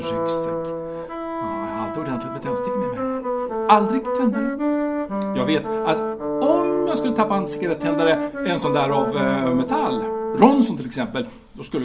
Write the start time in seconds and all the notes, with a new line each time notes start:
0.00 E3
1.07 E4
2.43 B3
2.94 C4
3.21 B3
3.48 A3
4.03 B3
4.31 C#4
4.57 D4
5.08 G3
5.62 A3
6.18 D3
7.78 D4
8.32 C#4
8.61 B3
8.86 A3
9.13 G3
9.40 E3
9.66 A3